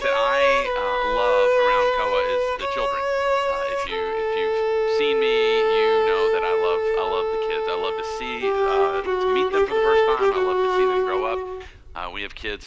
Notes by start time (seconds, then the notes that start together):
0.00 C#5
0.65 B4
2.60 C#5
3.89 A4
8.40 G4
9.06 F#4
9.51 G4
9.69 A4
10.18 G4
10.34 F#4